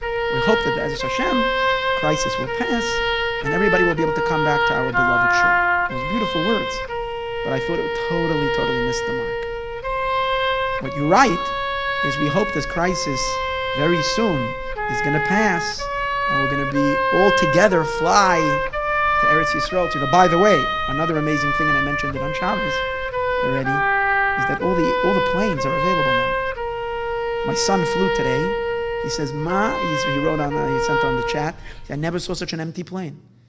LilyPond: \new Staff \with { instrumentName = "oboe" } { \time 4/4 \tempo 4 = 61 ais'4 c''4. ais'4 a'8 | ais'4 f'4 c''4 ais'4~ | ais'2 c''4 cis''4~ | cis''4 c''2 gis'4 |
cis''4 c''4 ais'8 c''8 d''4 | dis''4. d''4 c''4 b'8 | g'4 b'4 c''4 ais'4~ | ais'2 c''4 ais'4 | }